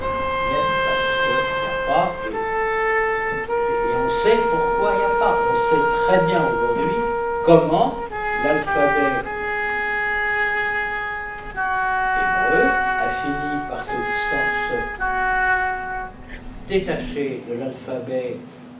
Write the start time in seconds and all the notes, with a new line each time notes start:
0.00 C5
2.32 A4
3.48 A#4
8.10 G#4
8.65 G4
9.24 G#4
11.54 F#4
13.87 G#4
14.98 F#4